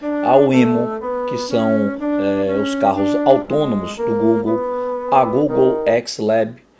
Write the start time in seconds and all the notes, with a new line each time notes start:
0.01 D4
0.52 A3
1.00 B3
1.49 C#4
1.99 D4
2.46 C#4
2.95 D4
3.48 G#3
3.96 A#3
4.44 B3
5.47 D#3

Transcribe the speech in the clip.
a Wemo, que são é, os carros autônomos do Google, a Google X Lab,